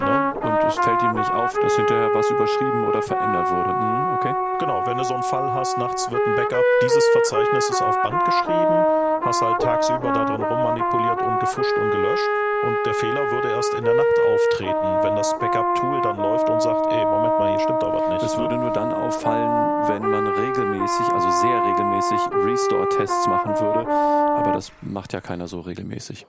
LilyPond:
\new Staff \with { instrumentName = "trombone" } { \time 4/4 \tempo 4 = 78 cis'8 dis'8 f'8 fis'8 gis'2 | fis'1 | gis'8 b'8 ais'8 gis'8 fis'8 f'8 dis'4 | f'8 dis'8 cis'8 dis'8 f'8 fis'8 gis'4~ |
gis'2 ais'4 dis'4 | f'4 dis'2.~ | dis'4 d'4 g'4 f'4~ | f'4 g'4 f'8 dis'8 d'4 | }